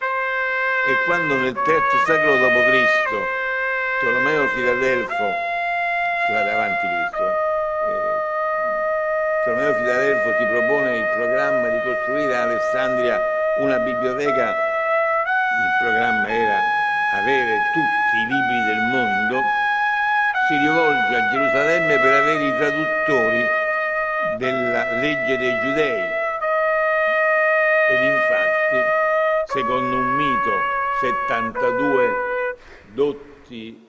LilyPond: \new Staff \with { instrumentName = "trumpet" } { \time 4/4 \tempo 4 = 59 c''4. cis''8 dis''4 c''4~ | c''4 f''2 dis''4~ | dis''1~ | dis''2 e''4 fis''4 |
gis''2 fis''4 gis''4 | fis''4 e''4 dis''2 | e''2 dis''2~ | dis''4 cis''2 b'4 | }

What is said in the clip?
E quando nel terzo secolo d.C. Tolomeo Filadelfo, scusate, avanti Cristo, eh, eh, Tolomeo Filadelfo si propone il programma di costruire a Alessandria una biblioteca, il programma era avere tutti i libri del mondo, si rivolge a Gerusalemme per avere i traduttori della legge dei giudei. Ed infatti, secondo un mito, 72 dotti